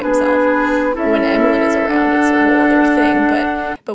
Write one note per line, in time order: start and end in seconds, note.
0.00 0.96 B3
0.00 0.93 D4
0.00 0.95 G#4
0.00 0.94 B4
0.93 1.87 C#4
0.93 1.87 E4
0.93 3.76 A4
0.93 1.88 E5
1.87 3.74 D4
1.87 3.76 D4
1.87 3.76 F#5